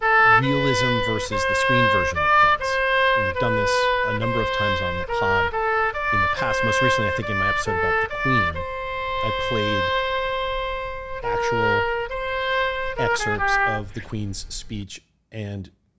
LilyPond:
\new Staff \with { instrumentName = "oboe" } { \time 4/4 \tempo 4 = 139 a'4 b'2 c''4~ | c''4 d''4 c''4.~ c''16 b'16~ | b'4.~ b'16 c''2 ais'16~ | ais'8. a'4 d''4 c''4~ c''16~ |
c''8. d''4 a'4 d''4 c''16~ | c''1~ | c''2 ais'2 | c''2 ais'8 gis'8 g'4 | }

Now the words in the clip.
realism versus the screen version of things. And we've done this a number of times on the pod in the past. Most recently, I think in my episode about the Queen, I played actual excerpts of the Queen's speech and